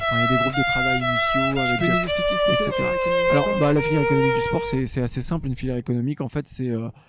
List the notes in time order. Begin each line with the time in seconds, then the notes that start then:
0.00 E5
0.52 F5
1.00 E5
1.55 F5
1.79 E5
2.07 D5
2.70 C5
3.76 A#4